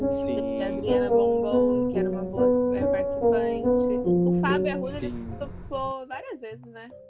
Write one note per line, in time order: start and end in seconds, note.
0.00 0.85 C#4
0.87 1.08 B3
1.08 1.51 A#3
1.51 1.93 B3
1.94 2.36 F#3
2.37 2.79 B3
2.79 3.21 C#4
3.21 3.63 A#3
3.63 4.04 B3
4.04 4.47 F3
4.48 4.90 F#3